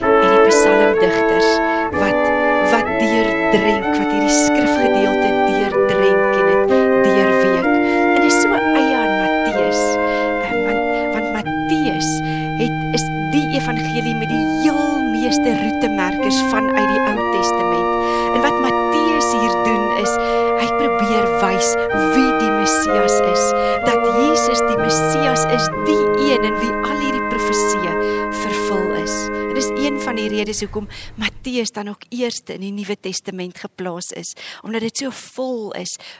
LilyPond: <<
  \new Staff \with { instrumentName = "trumpet" } { \time 4/4 \tempo 4 = 63 a'8 b'8 cis''4 d''4 e''4 | fis''4 g''4 d''4 dis''4 | f''4 g''4 f''2 | g''1~ |
g''4. gis''8 ais''2~ | ais''4 f''2 g''4 | f''2 g''4 c''4~ | c''1 | }
  \new Staff \with { instrumentName = "flute" } { \time 4/4 e'4 a'4 gis'4 a'4~ | a'4 g'4 b'4 c''4 | ais'2 c''4 ais'4~ | ais'1~ |
ais'4 c''4 d''2~ | d''2. dis''4~ | dis''4 d''4 dis''4 dis'4~ | dis'1 | }
  \new Staff \with { instrumentName = "horn" } { \time 4/4 cis'8 d'8 e'4 d'4 e'4 | d'2 g'2 | f'4 dis'2 d'4 | dis'1~ |
dis'2 f'2~ | f'4 ais'2. | c''4 ais'2 gis'4~ | gis'1 | }
  \new Staff \with { instrumentName = "tuba" } { \time 4/4 a2 b4 cis'4 | d'4 b4 g4 c'4 | d'4 dis'4 gis4 ais4 | dis2. dis'4 |
d'4 c'4 ais2~ | ais2. dis'4 | gis4 ais4 dis4 gis4~ | gis1 | }
>>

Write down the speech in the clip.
en die psalmdigters wat wat deurdrenk wat hierdie skrifgedeelte deurdrenk en dit deurweek. En is so eie aan Matteus um, want want Matteus het is die evangelie met die heel meeste roetemerkers vanuit die Ou Testament. En wat Matteus hier doen is hy probeer wys wie die Messias is, dat Jesus die Messias is, die een in wie al hierdie profeseë vervul is. En dis een van die redes hoekom Matteus dan ook eerste in die Nuwe Testament geplaas is, omdat dit so vol is